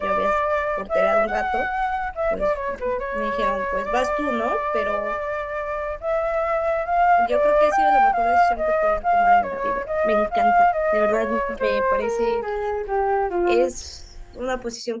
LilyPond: \new Staff \with { instrumentName = "flute" } { \time 4/4 \tempo 4 = 140 d''2 e''4 fis''4~ | fis''4 e''8 d''8 cis''8 b'8 cis''4~ | cis''4 d''2.~ | d''2 e''2 |
f''4 d''4 g''4 f''4 | dis''4 f''4 cis''4 dis''4 | f''4 dis''4 cis''4 c''4 | ais'4 gis'4 g'4 f'4 | }